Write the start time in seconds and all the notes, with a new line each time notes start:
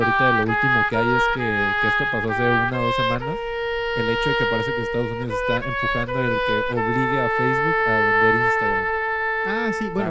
0.00 G4
0.47 G#4
0.91 A#4
1.37 G#4
2.28 G4
2.72 C5
3.20 A#4
5.29 B4
5.60 C#5
6.07 B4
6.75 A4